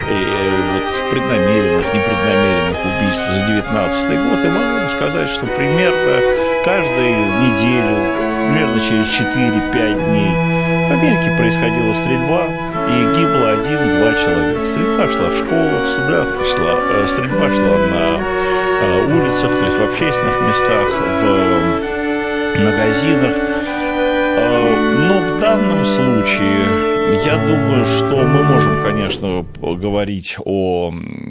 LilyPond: <<
  \new Staff \with { instrumentName = "oboe" } { \time 4/4 \tempo 4 = 66 dis''2 g''4 gis''8 fis''8 | f''2 fis''4 gis''4~ | gis''4 fis''2 gis''4~ | gis''2 e''4 fis''4 |
e''4 fis''4 d''4 b'4 | cis''4 b'4 d''4 e''4 | fis''2 g''4 fis''4 | e''2. d''4 | }
  \new Staff \with { instrumentName = "violin" } { \time 4/4 ais'4 c''4 cis''4 dis''4 | cis''2 b'2 | cis''2 b'2~ | b'2 a'2~ |
a'8 g'8 fis'2 b'4 | ais'4 fis'4 b'4. a'8~ | a'2 b'4 fis'4 | b'4 a'4. g'8 fis'4 | }
  \new Staff \with { instrumentName = "cello" } { \time 4/4 g'4. gis'8 ais'4 gis'4~ | gis'2 fis'4 e'4~ | e'2 dis'4 e'4~ | e'2. d'4 |
cis'2 b8 cis'8 d'8 e'8 | fis'4 d'4 fis'4 e'4 | d'1~ | d'2 cis'4 a4 | }
  \new Staff \with { instrumentName = "double bass" } { \time 4/4 dis'8 d'8 c'4 ais4 c'4 | cis'2 dis'4 e'8 dis'8 | cis'8 b8 a4 b4 e4~ | e2 cis'4 d'4 |
a4 ais4 b4 g4 | fis4 b,4 b4 cis'4 | d'4 cis'4 b4 a4 | g4 a4 a,4 d4 | }
>>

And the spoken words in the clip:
э, вот, преднамеренных, непреднамеренных убийств за 2019 год, и могу вам сказать, что примерно каждую неделю, примерно через 4-5 дней в Америке происходила стрельба, и гибло один-два человека. Стрельба шла в школах, стрельба шла, э, стрельба шла на э, улицах, то есть в общественных местах, в магазинах. А, но в данном случае я думаю, что мы можем, конечно, говорить о